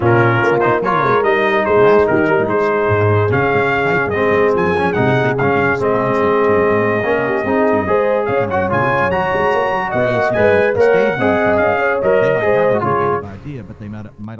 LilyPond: <<
  \new Staff \with { instrumentName = "trumpet" } { \time 4/4 \tempo 4 = 145 ais'4. c''8 cis''4 dis''4 | c''4 ais'4 c''2 | f''2 dis''4 gis''4 | fis''4 f''4 dis''2~ |
dis''1 | f''8 fis''8 gis''4 ais''2 | fis''4 gis''4 fis''2 | f''4 dis''2 cis''4 | }
  \new Staff \with { instrumentName = "horn" } { \time 4/4 f'2 ais'2 | gis'4 g'8 ais'8 gis'2~ | gis'1~ | gis'1~ |
gis'4. g'8 gis'4 c''4 | cis''1 | dis''2 cis''4 dis''4~ | dis''8 cis''4. c''4 gis'4 | }
  \new Staff \with { instrumentName = "trombone" } { \time 4/4 cis'4. dis'8 f'4 dis'4~ | dis'1 | cis'2 c'4. cis'8 | dis'4 cis'4 c'2~ |
c'4 cis'4 dis'4 gis'4~ | gis'8 fis'8 f'4 fis'2~ | fis'4 b'4 ais'4 gis'4~ | gis'4 ais'4 gis'8. fis'16 f'4 | }
  \new Staff \with { instrumentName = "tuba" } { \time 4/4 ais,4 ais4. gis8 g4 | gis4 dis8 g8 gis4 gis,4 | cis2 gis4 f4 | c4 cis4 gis2~ |
gis4 ais4 c'4 gis4 | cis'4 cis4 fis8 gis8 ais8 fis8 | b8 ais8 gis4 ais4 c'4 | cis'4 fis4 gis4 cis4 | }
>>